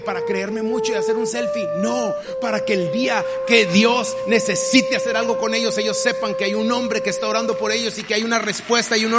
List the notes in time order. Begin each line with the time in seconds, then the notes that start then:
0.00 A#4
0.46 A4
1.34 D5
2.25 C5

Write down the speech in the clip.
Para creerme mucho y hacer un selfie. No, para que el día que Dios necesite hacer algo con ellos, ellos sepan que hay un hombre que está orando por ellos y que hay una respuesta y una